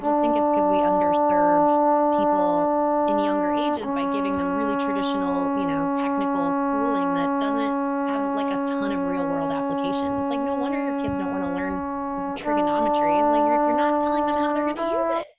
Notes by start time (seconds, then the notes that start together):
0.00 D4
3.83 C#4
12.40 D4
14.76 E4